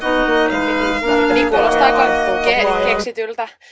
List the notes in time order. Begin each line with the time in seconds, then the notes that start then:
0.00 B3 D#4 F#4 D#5
0.26 A#3
0.49 G#3 B4 F5
1.01 A#3 D4 A#4
1.28 G#4
1.51 D#3 A#3 F#4 D#5
2.53 G#3 G#4 B4